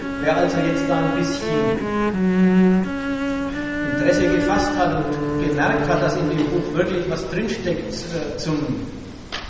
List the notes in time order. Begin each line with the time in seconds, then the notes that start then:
0.00 C#4
1.40 A3
1.80 G#3
2.13 F#3
2.84 C#4
3.53 D4
4.94 D3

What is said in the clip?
Wer also jetzt da ein bisschen Interesse gefasst hat und gemerkt hat, dass in dem Buch wirklich was drinsteckt äh, zum